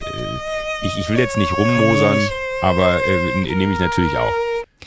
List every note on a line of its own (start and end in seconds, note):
0.01 1.15 D#5
1.15 2.29 C#5
2.29 3.44 C5
3.48 4.64 A#4